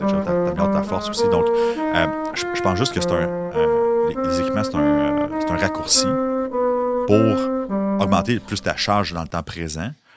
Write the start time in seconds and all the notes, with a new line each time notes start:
0.00 G3
0.25 F3
0.56 G3
0.85 G#3
1.16 A#3
1.74 D#4
2.36 F4
2.95 F3
3.53 A#3
4.13 C4
4.73 D4
5.29 D#4
5.94 C4
6.50 B3
7.09 C4
7.68 G3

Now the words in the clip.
Tu améliores ta force aussi. Donc, euh, je, pense juste que c'est un. euh, les, équipements, c'est un, euh, c'est un raccourci pour augmenter plus ta charge dans le temps présent,